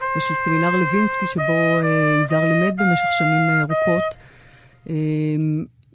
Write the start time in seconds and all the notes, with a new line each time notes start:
0.00 C5
1.37 D#5
1.82 D5
2.29 D#5
2.77 F5
3.69 D#5